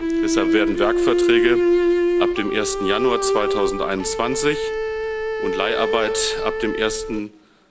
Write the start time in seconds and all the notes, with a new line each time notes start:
0.00 E4
0.75 F4
2.35 G4
4.00 A4